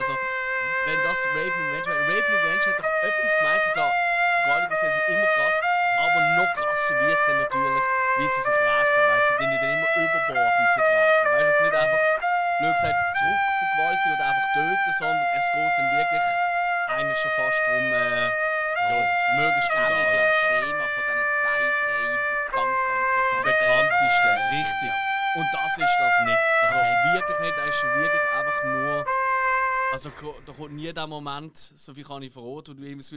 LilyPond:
\new Staff \with { instrumentName = "trumpet" } { \time 4/4 \tempo 4 = 64 c''2 d''4 dis''4 | f''4 dis''4 f''4 d''4 | c''4 d''4 e''4 f''8 dis''8 | d''8 dis''8 f''4 g''2 |
f''2 dis''2 | f''4 dis''4 d''2 | c''4 dis''8 f''8 g''4. f''8 | e''8 f''8 d''2 c''4 | }